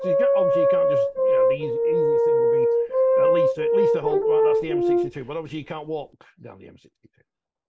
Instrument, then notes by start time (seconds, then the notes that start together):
horn
0.00 C#5
1.15 C5
1.59 A#4
2.90 C5
3.57 A#4
4.02 A4
4.11 G4
4.21 A4
4.68 F4